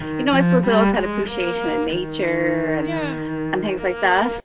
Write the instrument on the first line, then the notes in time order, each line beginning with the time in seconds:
cello
0.00 D#3
0.32 F3
0.63 G3
0.95 G#3
1.26 A#3
1.91 D#3
3.78 A#3